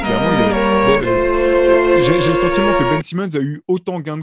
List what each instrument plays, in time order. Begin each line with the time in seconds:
0.00 cello G3, viola A#3, violin A#4 D#5
0.52 violin C#5
1.02 cello A3, viola F4, violin C5
1.99 cello A#3, violin C#5
2.50 violin A#4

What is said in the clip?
finalement, il ben, euh, j'ai le sentiment que Ben Simmons a eu autant gain de